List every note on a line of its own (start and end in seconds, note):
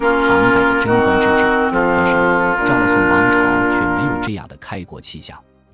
0.00 0.84 A#3
0.00 0.86 C#4
0.00 0.86 F4
0.00 1.70 A#4
0.85 1.71 D#3
0.85 2.59 C4
0.85 1.72 F#4
1.71 2.56 F3
1.71 4.27 F4
1.71 2.56 A4
2.56 4.27 A#2
2.56 4.27 D4
2.56 4.27 A#4